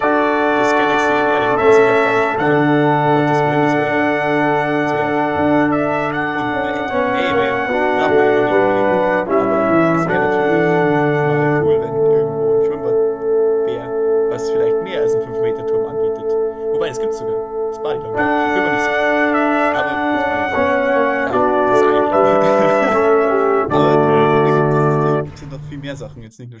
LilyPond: <<
  \new Staff \with { instrumentName = "trumpet" } { \time 4/4 \tempo 4 = 76 d''2 e''4 fis''4~ | fis''2.~ fis''16 e''8 fis''16~ | fis''2.~ fis''8. e''16~ | e''8. fis''2 e''4~ e''16~ |
e''1~ | e''2. fis''4~ | fis''8 e''8 fis''2 d''4 | e''2 d''2 | }
  \new Staff \with { instrumentName = "horn" } { \time 4/4 a'1~ | a'1~ | a'8. cis''4 fis'4 b'4 e'16~ | e'8. a'2.~ a'16~ |
a'1~ | a'1~ | a'2 cis''4 fis'4 | b'4 a'8 g'8 fis'2 | }
  \new Staff \with { instrumentName = "trombone" } { \time 4/4 fis'2 cis'4 d'4~ | d'1~ | d'8. cis'4 d'2 cis'16~ | cis'8. d'2 cis'4~ cis'16~ |
cis'1~ | cis'2. d'4~ | d'2 cis'4 d'4~ | d'4 cis'4 a2 | }
  \new Staff \with { instrumentName = "tuba" } { \time 4/4 d'2 a4 d4~ | d2~ d8. d'4~ d'16~ | d'16 cis'8 b8 ais8 b8 a8 g8 fis8 g16~ | g16 e8 fis8 e8 d4 a4~ a16~ |
a1~ | a2. d'4~ | d'4. cis'8 b8 ais8 b8 a8 | g4 a4 d2 | }
>>